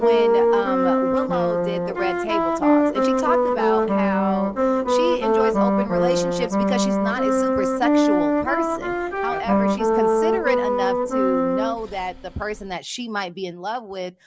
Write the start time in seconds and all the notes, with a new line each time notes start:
0.00 A#3
0.63 C4
1.27 F3
1.94 F4
2.27 E4
2.60 D4
2.94 C4
3.23 B3
3.56 A3
3.87 G3
4.55 C4
4.84 B3
5.20 A3
5.53 G3
5.88 F3
6.50 G3
7.16 C4
7.81 D4
8.46 E4
8.81 F4
9.10 G4
9.46 G3
9.77 A3
10.41 B3
11.09 C4